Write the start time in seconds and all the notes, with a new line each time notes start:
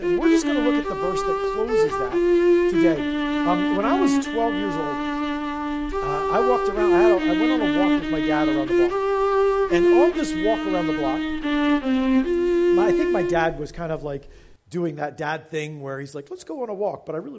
0.02 F4
0.21 E4
0.42 D4
0.84 G4
1.68 A4
1.89 G4
2.11 F4
2.73 E4
2.97 D4
3.80 C#4
4.24 D4
5.92 G4
6.76 F4
7.17 D#4
7.58 D4
8.02 D#4
8.69 F4
8.89 G4
9.69 F4
10.14 D#4
11.42 D4
11.81 C4
12.24 F4